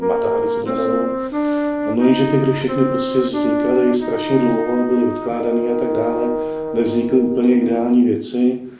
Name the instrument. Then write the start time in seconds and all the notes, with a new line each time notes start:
bassoon
0.00 A#3
0.64 C4
1.31 D4
1.98 D#4
2.67 C4
3.32 D4
3.99 D#4
5.31 D#3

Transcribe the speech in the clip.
Matahari se to jmenovalo. No jenže ty hry všechny prostě vznikaly strašně dlouho, byly odkládané a tak dále, nevznikly úplně ideální věci